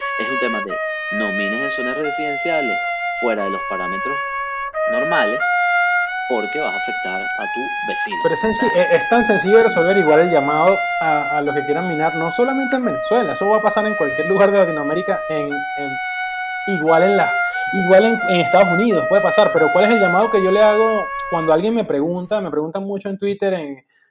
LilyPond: \new Staff \with { instrumentName = "trumpet" } { \time 4/4 \tempo 4 = 89 cis''4 dis''2 f''4~ | f''4 cis''2 dis''4 | f''4 fis''2 gis''4 | ais''4 gis''4 fis''4 f''4~ |
f''4 fis''2 dis''4~ | dis''2. fis''4~ | fis''4 f''4 fis''4 f''4 | dis''4 f''4 cis''2 | }